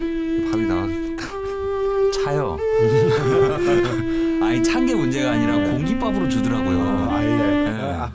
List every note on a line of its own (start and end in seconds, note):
0.00 1.28 E4
1.29 2.58 G4
2.58 3.19 A4
3.19 3.52 G4
3.56 3.88 F4
3.89 5.14 E4
5.14 5.79 D4
5.80 7.09 C4
7.09 7.72 D4